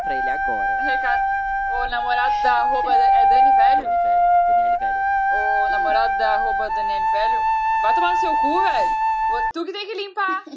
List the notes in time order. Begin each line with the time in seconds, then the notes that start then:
0.00 G5
1.91 G#5
2.86 G5
3.83 F5
4.77 G5
6.67 A5